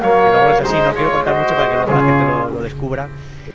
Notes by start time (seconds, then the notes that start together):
0.00 F#3 A#3 C#5 F5
0.61 G#3 D#4 C5 D#5
0.95 F4 C#5
1.24 F#4 C5 D#5
1.85 C#3 F4 G#4 C#5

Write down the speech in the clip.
Que luego no es así, no quiero contar mucho para que luego la gente lo, lo descubra.